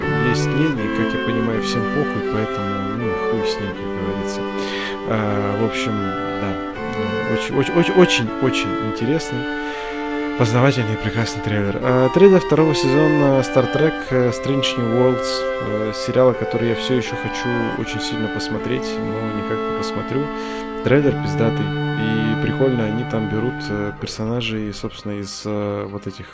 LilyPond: <<
  \new Staff \with { instrumentName = "oboe" } { \time 4/4 \tempo 4 = 80 a'8 b'8 c''4 d''4 e''4 | d''8 c''8 b'2 e''4~ | e''4 fis''4 g''4 e''4 | fis''4 f''2~ f''8. ais''16~ |
ais''8. a''4 g''4 e''4~ e''16~ | e''4.~ e''16 fis''4 g''4 fis''16~ | fis''8. e''2.~ e''16 | fis''1 | }
  \new Staff \with { instrumentName = "violin" } { \time 4/4 fis'4 e'8 fis'8 g'2 | a'4 g'2.~ | g'4 c''4 b'4 a'4~ | a'2.~ a'8. g'16~ |
g'8. c''4 d''4 c''4~ c''16~ | c''2~ c''8. b'4 a'16~ | a'1~ | a'1 | }
  \new Staff \with { instrumentName = "viola" } { \time 4/4 d'4 c'4 b4 c'4 | a4 d'2 c'4 | d'4 a'4 d'4 e'4 | d'2.~ d'8. g'16~ |
g'8. f'4 d'4 g'4~ g'16~ | g'4.~ g'16 a'4 d'4~ d'16~ | d'8. cis'2.~ cis'16 | d'1 | }
  \new Staff \with { instrumentName = "double bass" } { \time 4/4 d4 a4 g4 c'4 | fis4 g2 c'4 | b4 a4 b4 cis'4 | d'2.~ d'8. e'16~ |
e'8. f'4 b4 c'4~ c'16~ | c'4.~ c'16 b8 a8 b8 cis'8 d'16~ | d'8. a2.~ a16 | d1 | }
>>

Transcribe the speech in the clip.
лезть лень, и, как я понимаю, всем похуй, поэтому, ну и хуй с ним, как говорится. Э, в общем, да, очень, очень, очень, очень, очень интересный. Познавательный и прекрасный трейлер. А, трейлер второго сезона Star Trek Strange New Worlds, э, сериала, который я все еще хочу очень сильно посмотреть, но никак не посмотрю. Трейлер пиздатый. И прикольно, они там берут э, персонажей, собственно, из э, вот этих...